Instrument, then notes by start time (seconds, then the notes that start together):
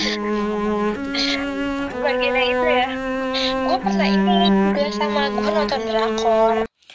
cello
0.00 G#3
0.95 C#4
1.90 B3
2.83 C4
3.82 G3
4.75 G#3
5.71 A3